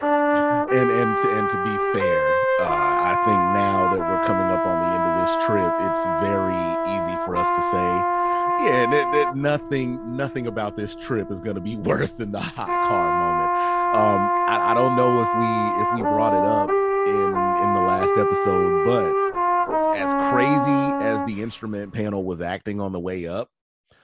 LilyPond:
\new Staff \with { instrumentName = "trombone" } { \time 4/4 \tempo 4 = 90 d'4 g'2 c''4 | f'2 e'2~ | e'2. f'4~ | f'2 e'2~ |
e'2. f'4~ | f'1 | d'4 g'4 f'4 g'4~ | g'4 f'8 dis'8 cis'2 | }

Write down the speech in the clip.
and and to, and to be fair uh i think now that we're coming up on the end of this trip it's very easy for us to say yeah that, that nothing nothing about this trip is going to be worse than the hot car moment um I, I don't know if we if we brought it up in in the last episode but as crazy as the instrument panel was acting on the way up